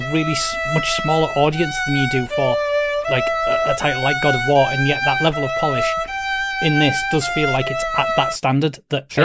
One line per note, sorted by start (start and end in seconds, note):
0.00 1.50 E5
1.52 2.28 F#5
2.30 3.04 D5
3.04 3.79 E5
3.79 4.55 F#5
4.55 5.31 G5
5.32 6.07 E5
6.07 7.20 G5
7.20 7.58 F5
7.59 8.35 E5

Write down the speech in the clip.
really much smaller audience than you do for like a, a title like God of War and yet that level of polish in this does feel like it's at that standard that Sure.